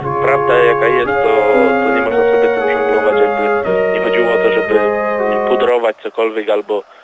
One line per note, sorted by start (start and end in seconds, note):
0.00 1.03 C#3
0.00 1.04 F4
0.00 1.05 G#4
0.00 1.06 C#5
1.04 1.53 C#4
1.04 2.07 G#4
1.04 4.67 C#5
1.04 2.09 F5
1.53 2.04 C4
2.08 3.10 A#3
2.08 2.60 A#4
2.08 3.12 F#5
2.60 3.63 G#4
3.10 3.62 G#3
3.10 3.63 F5
3.63 4.66 F#3
3.63 4.68 A#4
3.63 5.69 D#5
4.66 5.69 G#3
4.66 5.18 G#4
4.66 5.69 C5
5.18 5.69 F#4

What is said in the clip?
prawda jaka jest, to, to nie można sobie tym żonglować, jakby nie chodziło o to, żeby pudrować cokolwiek albo